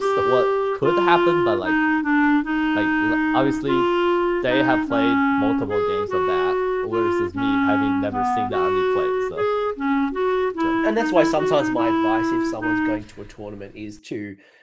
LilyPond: \new Staff \with { instrumentName = "clarinet" } { \time 4/4 \tempo 4 = 148 g'2 f'2 | dis'4 d'4 dis'2~ | dis'4 f'2 dis'4 | cis'2 gis'4 fis'4~ |
fis'4 f'4 cis'2 | b4 fis'2 gis'4 | cis'4 fis'4 e'4 dis'8 e'8 | fis'8 dis'8 e'2 dis'4 | }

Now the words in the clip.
what could happen, but like, like obviously they have played multiple games of that versus me having never seen the army play. So, so. and that's why sometimes my advice, if someone's going to a tournament, is to